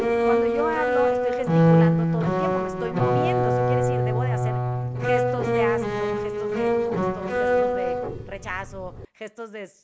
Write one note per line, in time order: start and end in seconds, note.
0.00 0.74 A#3
0.74 1.47 B3
1.47 2.22 E3
2.24 2.98 F#3
2.98 5.02 B2
5.02 5.40 B3
5.43 5.81 A#3
5.81 6.55 G#3
6.55 6.92 A#3
6.95 7.29 F#3
7.29 8.04 B3